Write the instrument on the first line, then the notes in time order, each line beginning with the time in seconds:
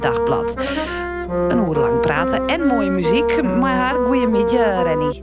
bassoon
0.00 A#3
0.56 C4
0.64 C#4
0.75 D#4
0.85 F4
1.27 F3
1.73 A#3
2.13 C4
2.57 C#4
3.02 A#3
3.42 F#3
3.88 B3
4.30 A#3
4.74 B3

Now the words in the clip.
Dagblad. Een uur lang praten en mooie muziek. Maar haar, goeiemiddag Renny.